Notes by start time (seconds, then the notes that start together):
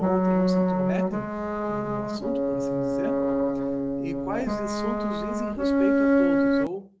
0.00 F#3
1.10 G#3
2.19 C#3
4.45 G#3
5.56 C#4